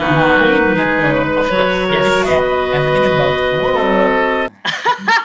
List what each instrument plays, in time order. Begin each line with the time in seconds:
0.00 bassoon B3, clarinet D#4 B4, oboe F#4
0.38 bassoon A#3
0.75 bassoon G#3, oboe G#4
1.14 oboe B4
1.49 bassoon F#3, clarinet F#4 C#5
1.88 oboe A#4
2.24 bassoon B3, oboe B4, clarinet D#5
3.74 bassoon C4, oboe A4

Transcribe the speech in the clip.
my destiny gitu. of course Jadi yes kayak everything is about food.